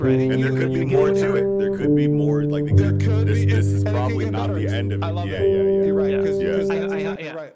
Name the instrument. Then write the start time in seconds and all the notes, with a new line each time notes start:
tuba
0.01 C3
0.89 G3
1.80 D3
2.70 G2
5.38 G3